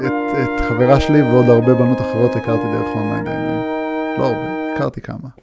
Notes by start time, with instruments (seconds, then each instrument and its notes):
0.00 tuba D4, trombone F4, horn A#4, trumpet F5
0.79 tuba D#4, trombone D#4, trumpet G5
1.21 tuba D4
1.62 tuba C4, horn C5, trumpet G#5
2.42 tuba D4, trombone F4, horn A#4
3.23 tuba D#4, trombone D#4, trumpet G5